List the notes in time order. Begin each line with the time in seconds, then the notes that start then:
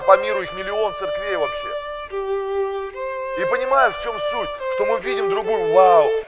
0.00 C5
0.42 D5
2.10 G4
2.94 C5
3.78 D5
4.59 C5
5.03 G4
5.44 A4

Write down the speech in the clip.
по миру их миллион церквей вообще. И понимаешь, в чем суть? Что мы видим другую, вау,